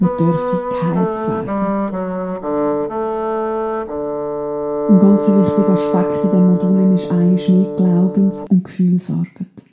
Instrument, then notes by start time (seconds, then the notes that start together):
bassoon
0.01 B3
0.94 A3
1.46 G3
1.91 F#3
2.41 D3
2.88 A3
3.87 D3